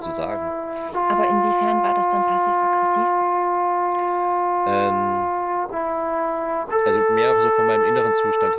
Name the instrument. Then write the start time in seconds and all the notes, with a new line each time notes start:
trombone
0.00 E4
0.93 F4
5.71 E4
6.71 A4